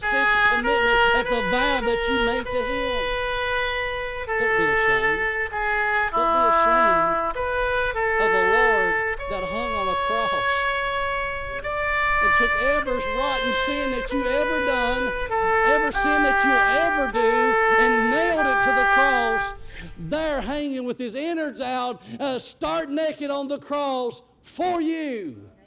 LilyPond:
\new Staff \with { instrumentName = "oboe" } { \time 4/4 \tempo 4 = 98 gis'4 ais'4 b'4 ais'4 | b'2. a'4~ | a'4 gis'4 e'2 | b'4 a'2 cis''4~ |
cis''2. d''4~ | d''4 c''2 b'4~ | b'4 a'4 g'2 | a'2 g'2 | }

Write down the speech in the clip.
sense of commitment at the vow that you made to Him. Don't be ashamed. Don't be ashamed of a Lord that hung on a cross and took every rotten sin that you ever done, every sin that you'll ever do, and nailed it to the cross, there hanging with his innards out, uh, start naked on the cross for you.